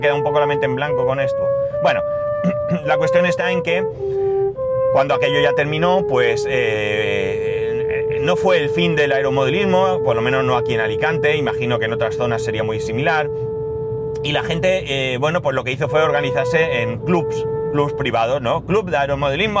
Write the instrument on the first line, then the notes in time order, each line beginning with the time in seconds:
horn
0.00 A4
0.85 B4
1.13 C#5
1.70 D5
2.83 C5
3.38 B4
3.67 A4
3.98 G4
4.55 C5
5.07 B4
5.66 G#4
6.79 A4
15.85 B4
16.99 A4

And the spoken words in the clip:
quedado un poco la mente en blanco con esto. Bueno, la cuestión está en que cuando aquello ya terminó, pues eh, no fue el fin del aeromodelismo, por lo menos no aquí en Alicante, imagino que en otras zonas sería muy similar. Y la gente, eh, bueno, pues lo que hizo fue organizarse en clubs, clubs privados, ¿no? Club de Aeromodelismo